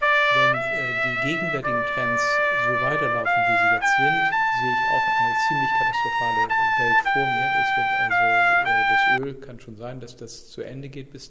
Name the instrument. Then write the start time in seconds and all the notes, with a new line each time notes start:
trumpet
0.01 D5
0.53 E5
1.63 D5
3.25 F5
3.80 G5
4.31 A5
5.92 A#5
6.49 A5
7.04 G5
8.10 F5
8.65 G5